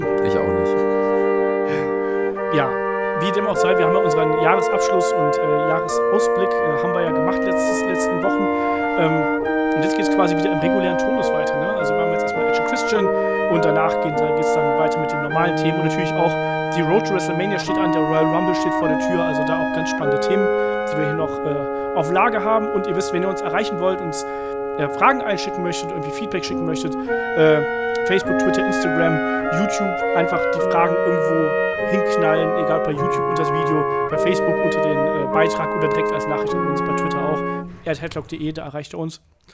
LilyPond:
<<
  \new Staff \with { instrumentName = "trumpet" } { \time 4/4 \tempo 4 = 51 g'2 d''4 f''4~ | f''4 d''4 dis''4 f''4 | g''2 f''4 dis''8 f''8~ | f''4 g''2 ais''4 |
gis''4 fis''4 f''2~ | f''2. fis''4 | gis''8 fis''8 f''4 dis''2 | cis''4 dis''4 c''4 cis''4 | }
  \new Staff \with { instrumentName = "horn" } { \time 4/4 d'2 ais'4 c''8 ais'8 | c''4 ais'4. a'8 ais'4~ | ais'4 c''4. ais'4 c''8 | ais'2. dis''4~ |
dis''4 c''4 cis''2~ | cis''1 | dis''4. cis''4. c''4 | gis'4 ais'4 gis'2 | }
  \new Staff \with { instrumentName = "trombone" } { \time 4/4 ais2 g'4 f'4~ | f'2 dis'4 f'8 d'8 | dis'2~ dis'8 d'8 dis'4 | d'4 dis'2 fis'4 |
dis'4 gis'2.~ | gis'2. ais'4 | gis'4. ais'16 b'16 ais'4 gis'8 fis'8 | f'4 dis'2 cis'4 | }
  \new Staff \with { instrumentName = "tuba" } { \time 4/4 g2. a4~ | a4 ais4 c'4 d'4 | dis'8 d'8 c'8 ais8 gis8 ais8 g8 gis8 | ais4 dis2 dis'4 |
c'4 gis4 cis'2~ | cis'2~ cis'8 c'8 ais4 | c'4 cis'4 fis4 gis4 | cis4 g4 gis4 f4 | }
>>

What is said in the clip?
Ich auch nicht. Ja, wie dem auch sei, wir haben ja unseren Jahresabschluss und äh, Jahresausblick, äh, haben wir ja gemacht letztes, letzten Wochen. Ähm, und jetzt geht es quasi wieder im regulären Tonus weiter. Ne? Also wir haben jetzt erstmal Edge und Christian und danach geht es dann weiter mit den normalen Themen und natürlich auch die Road to WrestleMania steht an, der Royal Rumble steht vor der Tür, also da auch ganz spannende Themen, die wir hier noch äh, auf Lage haben. Und ihr wisst, wenn ihr uns erreichen wollt, uns äh, Fragen einschicken möchtet, irgendwie Feedback schicken möchtet, äh, Facebook, Twitter, Instagram, YouTube, einfach die Fragen irgendwo hinknallen, egal bei YouTube unter das Video, bei Facebook unter den äh, Beitrag oder direkt als Nachricht an uns, bei Twitter auch, headlock.de, da erreicht ihr uns.